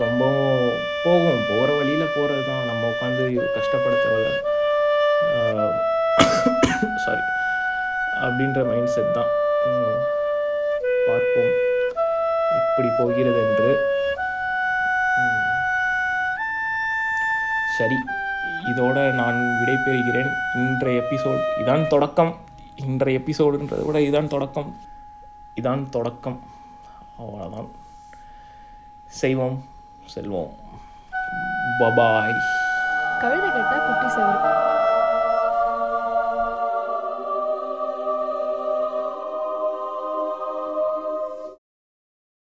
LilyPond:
\new Staff \with { instrumentName = "clarinet" } { \time 4/4 \tempo 4 = 54 d''2. cis''4 | d''4 e''4 fis''4.~ fis''16 d''16~ | d''4.~ d''16 b'4 e''4 cis''16~ | cis''8. fis''2 a''4~ a''16~ |
a''16 g''8 fis''2 dis''4 gis''16~ | gis''1~ | gis''1 | fis''2. e''4 | }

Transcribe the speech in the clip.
ரொம்பவும் போகும். போகிற வழியில் போகிறது தான் நம்ம உட்காந்து கஷ்டப்பட தேவையில்ல சாரி அப்படின்ற மைண்ட் செட் தான் பார்ப்போம். எப்படி போகிறது என்று சரி. இதோட நான் விடைபெறுகிறேன். இன்றைய எபிசோட் இதான் தொடக்கம். இன்றைய எபிசோடுன்றதை விட இதான் தொடக்கம். இதான் தொடக்கம். அவ்வளோதான் செய்வோம் செல்வோம். பபாய் கழுதை கட்டா குட்டி செவரு.